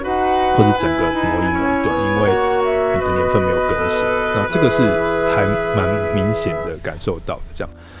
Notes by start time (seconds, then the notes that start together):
0.00 D#4 F#4 B4 F#5
0.77 E4 G#5
1.13 D#4
1.51 C#4 C#5
1.87 B3
2.25 A#3 F#4 F#5
2.64 E5
2.98 B3 B4 D#5
3.74 B2 A4
4.48 E3 G#4 E5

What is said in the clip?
或者整个挪移某一段，因为你的年份没有更新，那这个是还蛮明显的感受到的。这样，